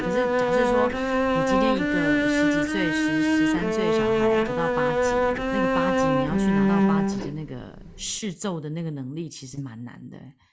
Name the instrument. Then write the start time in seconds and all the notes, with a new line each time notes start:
cello
0.00 B3
0.92 C4
1.77 D4
2.66 D#4
3.60 A3
4.46 B3
5.37 C4
6.29 G3